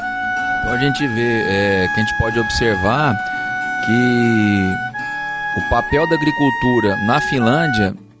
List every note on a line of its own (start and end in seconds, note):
0.00 0.98 F#5
0.98 2.94 G#5
2.94 4.90 F#5
4.92 5.89 G#5
5.89 6.87 A#5
6.87 7.36 G#5
7.39 7.88 F#5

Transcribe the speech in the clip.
Então a gente vê, é, que a gente pode observar que o papel da agricultura na Finlândia